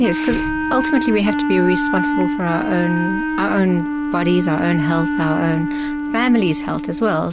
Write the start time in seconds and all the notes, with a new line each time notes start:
0.00 D#4
1.21 D4
2.42 D#4
3.63 D4